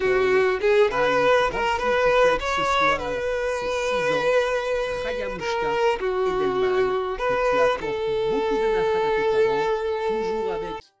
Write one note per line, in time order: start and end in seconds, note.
0.00 0.60 F#4
0.60 0.90 G#4
0.90 1.50 B4
1.51 1.78 A#4
1.78 2.38 B4
2.39 2.98 C#5
2.98 5.38 B4
5.39 5.99 A#4
6.00 7.18 F#4
7.18 7.78 B4
7.80 10.80 A4